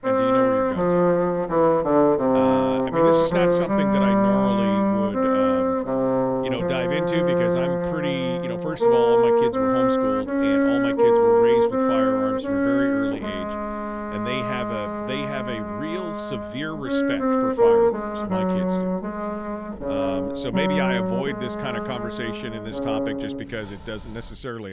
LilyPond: \new Staff \with { instrumentName = "bassoon" } { \time 4/4 \tempo 4 = 82 c'4 f4 e8 d8 c4 | e8 f8 g2 c'4 | c4 f2. | ais4 c'4 cis'4 ais4 |
c'4 cis'4 gis2~ | gis2. cis'8 c'8 | ais8 gis8 fis4 gis4 cis4 | fis4 gis2 cis4 | }